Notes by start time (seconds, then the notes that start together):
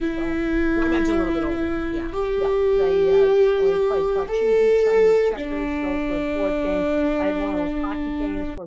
0.00 E4
2.12 G4
4.28 A4
5.36 D4